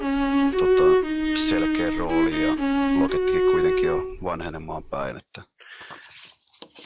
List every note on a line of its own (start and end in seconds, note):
0.00 0.51 C#4
0.52 1.02 F#4
1.02 2.05 D#4
2.09 2.31 E4
2.31 2.56 D#4
2.57 3.08 C#4
3.08 4.11 F#4